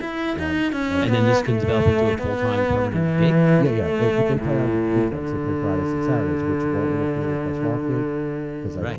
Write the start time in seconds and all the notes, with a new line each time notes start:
0.00 E4
0.38 D#4
0.72 C#4
1.08 B3
1.46 A3
2.18 B3
2.93 E3
3.65 A3
4.39 A2
5.11 D3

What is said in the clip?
Um, and, And then this can develop into a full time permanent gig. yeah, yeah, it, they play on weekends. They play Fridays and Saturdays, which won't interfere with my Swamp gig because I Right.